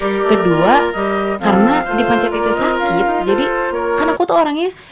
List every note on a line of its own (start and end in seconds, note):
0.00 0.23 G3
0.00 0.47 G4
0.00 1.38 A#4
0.00 0.92 D5
0.23 0.46 A3
0.46 0.93 A#3
0.46 0.93 F4
0.92 1.40 G3
0.92 1.38 G4
0.92 1.39 D#5
1.38 1.87 F3
1.38 1.84 C4
1.38 1.84 A4
1.38 2.31 F5
1.84 2.33 A3
1.84 4.17 F4
1.84 2.30 C5
2.30 2.56 A#3
2.30 3.23 A#4
2.30 2.54 D5
2.54 2.79 C4
2.54 2.77 D#5
2.79 3.05 C#4
2.79 3.25 F5
3.06 3.27 D#4
3.27 3.70 F4
3.27 3.73 A4
3.27 3.73 C5
3.70 4.16 A#3
3.70 4.17 A#4
3.70 4.17 C#5